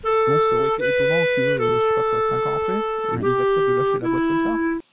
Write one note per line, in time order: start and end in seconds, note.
0.03 0.79 A4
0.79 1.59 B4
1.59 3.19 A4
3.21 4.00 G4
4.00 4.80 E4